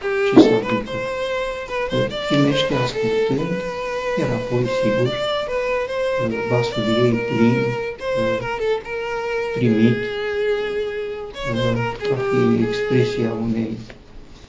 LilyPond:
\new Staff \with { instrumentName = "violin" } { \time 4/4 \tempo 4 = 143 g'4 a'8 b'8 c''2 | b'8 c''8 d''4 c''8 b'8 a'4 | b'2. c''4 | d''4 b'4 c''4 ais'4 |
d''4 ais'2 c''4 | ais'8 a'8 ais'2 gis'4~ | gis'2. cis''8 c''8 | ais'8 gis'8 g'4 gis'2 | }